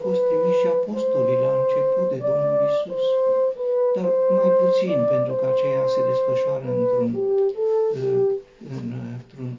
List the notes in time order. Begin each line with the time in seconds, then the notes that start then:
0.00 B4
0.93 C5
2.20 D5
2.88 C5
3.56 B4
4.00 C5
4.86 D5
5.29 C5
6.64 B4
7.13 G4
7.54 A4
7.98 G4